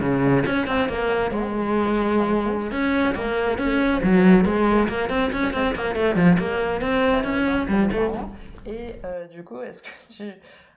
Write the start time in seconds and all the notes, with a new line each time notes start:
0.00 C#3
0.46 C#4
0.67 C4
0.88 A#3
1.31 G#3
2.71 C#4
3.15 A#3
3.58 C#4
4.03 F#3
4.45 G#3
4.88 A#3
5.09 C4
5.32 C#4
5.53 C4
5.75 A#3
5.95 A3
6.15 F3
6.39 A#3
6.81 C4
7.23 C#4
7.68 G3
7.92 A3